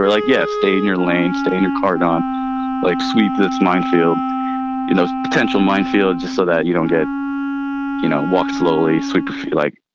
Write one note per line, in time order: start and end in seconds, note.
0.00 0.93 G#4
0.93 1.89 C#4
1.89 6.73 C4
6.76 9.62 C#4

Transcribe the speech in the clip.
were like, yeah, stay in your lane, stay in your cordon, like sweep this minefield, you know, potential minefield, just so that you don't get, you know, walk slowly, sweep your feet. Like